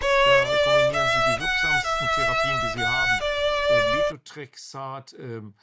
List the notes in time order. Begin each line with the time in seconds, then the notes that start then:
0.01 C#5
0.44 D5
0.93 E5
1.40 F#5
1.83 E5
2.77 F#5
3.20 D5